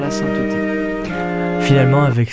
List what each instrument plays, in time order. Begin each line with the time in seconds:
0.00 double bass G3, cello D#4, viola A#4, trumpet D#5
1.07 double bass F3, cello D4, viola G#4, trumpet F5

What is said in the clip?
la sainteté. Finalement, avec